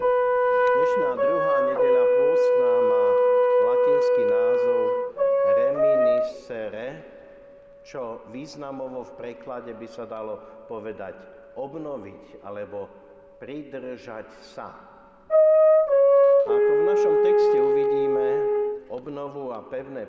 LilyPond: \new Staff \with { instrumentName = "horn" } { \time 4/4 \tempo 4 = 102 b'2 cis''4 b'4~ | b'1~ | b'8. cis''4 dis''4 cis''4~ cis''16~ | cis''1~ |
cis''1~ | cis''1~ | cis''2 dis''4 cis''4 | gis'1 | }